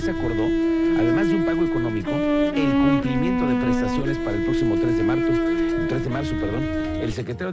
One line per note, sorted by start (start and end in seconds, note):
0.00 2.03 E4
2.05 2.53 D4
2.53 3.02 C#4
3.02 4.04 B3
4.04 6.07 E4
6.09 7.11 D#4